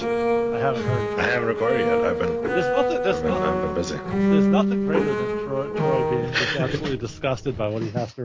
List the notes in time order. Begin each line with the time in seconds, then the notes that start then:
0.00 A#3
0.78 G#3
1.61 A#3
2.48 B3
3.27 F#3
4.11 G3
4.98 G#3
5.78 D#3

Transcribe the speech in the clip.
I haven't heard it. I haven't recorded yet. I've been There's nothing. I've been no, I've been busy. there's nothing greater than Troy, Troy being just absolutely disgusted by what he has to